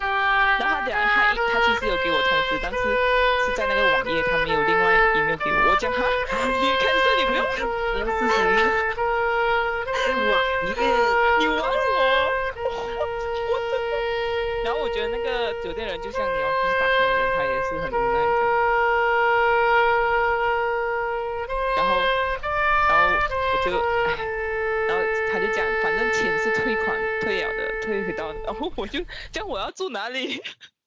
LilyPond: \new Staff \with { instrumentName = "oboe" } { \time 4/4 \tempo 4 = 67 g'4 gis'8 ais'8 c''4 b'4 | c''8 b'8 a'4 d''8 b'8 c''4~ | c''8 ais'8 a'4 ais'4 c''4 | ais'4 c''4 ais'2~ |
ais'2 c''2 | ais'1 | c''4 d''4 c''8 ais'8 a'4~ | a'1 | }